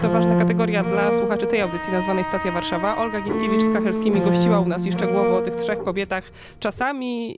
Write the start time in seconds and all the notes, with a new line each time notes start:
0.00 F3
0.81 A#3
1.62 D#4
3.31 A3
4.14 F3
4.95 A#3